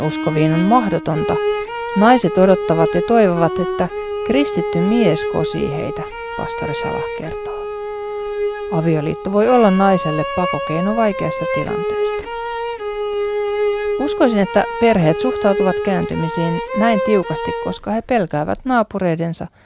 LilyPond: \new Staff \with { instrumentName = "violin" } { \time 4/4 \tempo 4 = 108 dis'2 gis'4 ais'4 | gis'2 fis'4 gis'4~ | gis'2. ais'4~ | ais'4 gis'2.~ |
gis'4 cis''2. | c''4 gis'4 ais'4 gis'4~ | gis'2 ais'4 gis'4~ | gis'4 ais'4 c''4 ais'4 | }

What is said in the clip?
uskoviin on mahdotonta, naiset odottavat ja toivovat, että kristitty mies kosii heitä, pastori Salah kertoo. Avioliitto voi olla naiselle pakokeino vaikeasta tilanteesta. Uskoisin, että perheet suhtautuvat kääntymisiin näin tiukasti, koska he pelkäävät naapureidensa